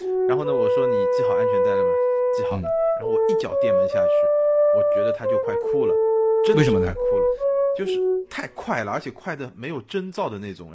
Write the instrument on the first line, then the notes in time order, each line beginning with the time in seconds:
horn
0.00 F#4
0.42 B4
2.62 E5
3.01 A4
3.48 C#5
3.89 D5
5.22 C5
5.43 A#4
5.61 A4
6.95 B4
7.37 C#5
7.83 F#4